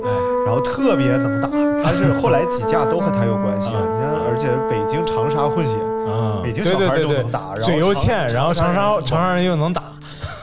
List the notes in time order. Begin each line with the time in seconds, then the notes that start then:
0.00 B3
0.76 C#4
1.50 D4
1.87 C#4
2.22 B3
2.60 A3
2.96 G3
3.71 A3
6.67 D3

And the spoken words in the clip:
哎哎然后特别能打，他是后来几架都和他有关系。嗯 你看，而且是北京长沙混血，啊，北京小孩都对对对能打然后嘴又欠，然后长沙长沙人长沙人又能打，